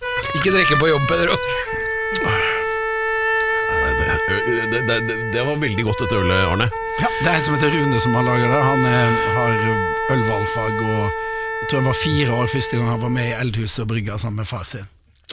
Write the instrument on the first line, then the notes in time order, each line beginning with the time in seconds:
oboe
0.01 B4
0.23 C#5
0.46 D5
0.84 C#5
1.25 B4
1.65 A4
5.86 B4
6.70 A4